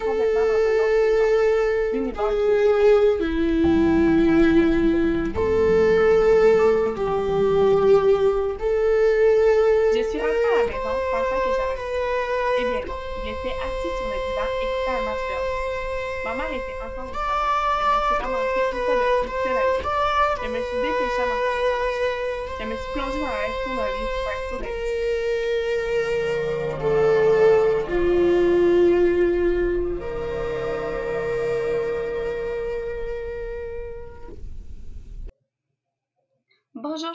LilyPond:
\new Staff \with { instrumentName = "viola" } { \time 4/4 \tempo 4 = 56 a'2 gis'4 e'4~ | e'4 a'4. g'4. | a'4. ais'8 c''4 b'4 | c''1 |
d''4 c''8 b'8 c''8 d''8 b'4~ | b'4 c''2 ais'4~ | ais'4 a'4 f'2 | ais'1 | }